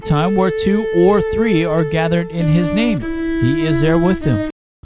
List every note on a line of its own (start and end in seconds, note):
0.02 2.38 A4
2.38 2.98 D4
3.01 4.21 E4
4.21 4.50 D#4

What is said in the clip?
time where two or three are gathered in his name. He is there with them.